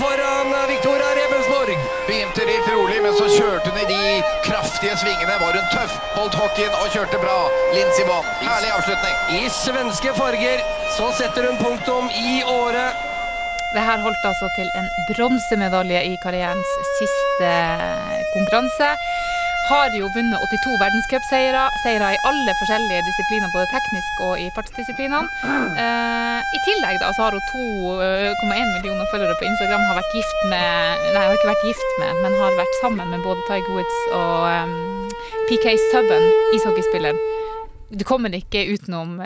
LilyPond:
\new Staff \with { instrumentName = "violin" } { \time 4/4 \tempo 4 = 51 c''2 ais'8 gis'8 dis''4 | f''4 dis''4 c''4 f''4 | dis''2 f''2~ | f''2 cis''4 dis''4 |
f''4 g''4 gis''2~ | gis''4 g''2. | f''8 dis''8 f''8 dis''8 d''4 c''4 | ais'2 a'2 | }